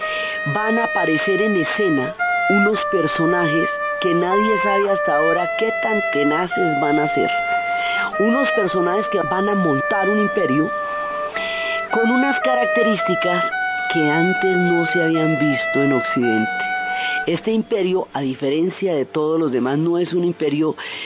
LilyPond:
\new Staff \with { instrumentName = "trumpet" } { \time 4/4 \tempo 4 = 111 dis''1 | f''4 d''2. | c''4 d''4 e''2 | f''2. dis''4 |
d''1~ | d''4 e''4 fis''4 dis''4 | e''4 fis''2. | e''2 fis''2 | }